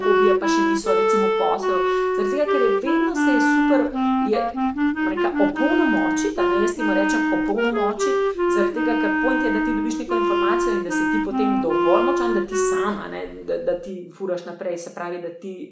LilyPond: \new Staff \with { instrumentName = "clarinet" } { \time 4/4 \tempo 4 = 149 fis'4 e'4 a'2 | fis'2 g'4 e'8. d'16~ | d'4.~ d'16 c'4 ais8 c'8 d'16~ | d'16 dis'8 f'8 d'8 dis'2 f'16~ |
f'8. dis'2 ais'8 gis'8 g'16~ | g'8. f'4 dis'2~ dis'16~ | dis'4 f'2 dis'4 | c'4 f'2 fis'4 | }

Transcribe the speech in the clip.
hobije, pa še niso, recimo, posel. Zaradi tega, ker je vedno se je super. Je, Reka, opolnomočiti, ne jaz ti mu rečem opolnomočiti, zaradi tega, ker point je, da ti dobiš neko informacijo in da si ti potem dovolj močan, da ti sam, a ne, da, da ti furaš naprej, se pravi, da ti